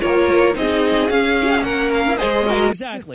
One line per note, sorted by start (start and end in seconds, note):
0.00 0.55 A#3
0.00 0.53 F4
0.00 0.56 A#4
0.00 0.55 C#5
0.53 1.09 C4
0.53 1.08 D#4
0.53 1.64 G#4
0.53 1.09 D#5
1.09 2.17 C#4
1.09 1.62 C#4
1.09 1.63 F5
1.62 2.17 A#3
1.62 2.18 A#4
1.62 1.90 F#5
1.93 2.17 F5
2.17 2.73 G#3
2.17 2.44 G#4
2.17 2.45 C5
2.17 2.72 D#5
2.45 2.72 F#4
2.45 2.73 A#4